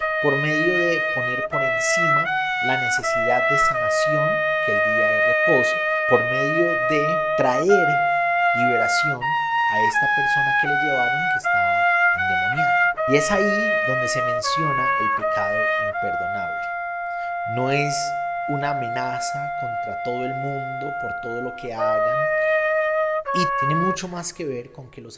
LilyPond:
\new Staff \with { instrumentName = "trumpet" } { \time 4/4 \tempo 4 = 80 dis''2 e''4 fis''4 | e''4 dis''2.~ | dis''2~ dis''16 f''4.~ f''16~ | f''16 ais''4 gis''4 fis''4 f''8.~ |
f''16 fis''8 f''8 dis''2 cis''8.~ | cis''16 dis''4 f''2~ f''8.~ | f''1~ | f''4 dis''2 cis''4 | }